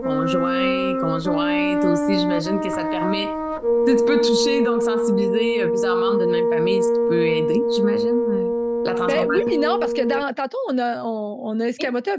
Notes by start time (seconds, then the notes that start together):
0.00 C4
1.23 D4
2.42 D#4
3.61 A#3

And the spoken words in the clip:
conjoint, conjointe aussi. J'imagine que ça te permet tu peux toucher, donc sensibiliser euh, plusieurs membres d'une même famille, ce qui peut aider, j'imagine. Euh, la ben, oui, mais non, parce que dans, tantôt, on a, on, a escamoté un